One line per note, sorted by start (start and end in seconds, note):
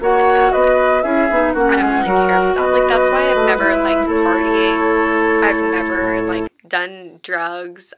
0.00 0.51 A#3
0.00 1.02 F#4
0.00 0.52 C#5
0.00 0.52 F#5
0.52 1.03 B3
0.52 1.03 B4
0.52 1.02 D#5
1.02 1.29 C#4
1.02 1.28 E4
1.02 1.53 G#4
1.02 1.53 E5
1.30 1.54 B3
1.30 1.55 D#4
1.53 1.79 A#3
1.53 2.05 C#4
1.53 1.79 F#4
1.53 2.56 F#5
1.79 2.05 G#3
1.79 2.04 G#4
2.04 2.56 F#3
2.04 3.57 F#4
2.04 2.55 A#4
2.55 3.32 B3
2.55 4.06 B4
2.55 3.57 D#5
3.34 3.55 A3
3.55 4.06 G#3
3.55 6.47 E4
3.55 4.09 E5
4.06 5.98 A3
4.06 6.47 A4
4.06 6.47 C#5
5.98 6.47 A2